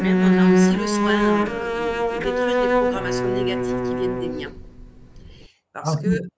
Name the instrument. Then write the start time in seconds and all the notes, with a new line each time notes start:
cello
0.00 F#3
0.75 G#3
1.46 A#3
2.24 B3
2.95 B2